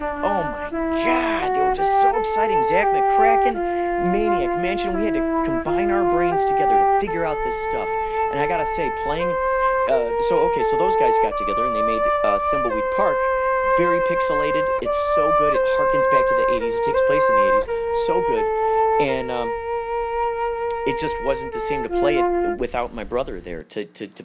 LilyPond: \new Staff \with { instrumentName = "flute" } { \time 4/4 \tempo 4 = 85 d'4 e'4 fis'8 g'8 a'4 | g'4 f'2 e'4 | f'4 g'4 a'2~ | a'4 c''4 ais'4 a'4 |
d''2 c''2~ | c''4 d''4 c''4. ais'8 | c''4 ais'4 a'4 ais'4~ | ais'2~ ais'8 a'8 f'4 | }